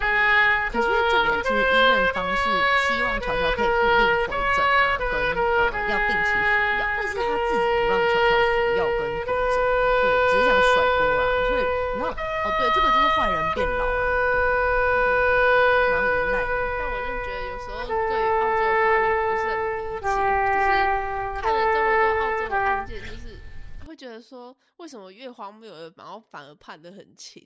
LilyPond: \new Staff \with { instrumentName = "oboe" } { \time 4/4 \tempo 4 = 84 gis'4 ais'4 c''4 cis''4~ | cis''8 b'8 ais'4 cis''4 b'8 ais'8 | gis'2 ais'2~ | ais'4 b'2.~ |
b'4 dis''2 b'4~ | b'1~ | b'4 a'2. | g'2 a'4. g'8 | }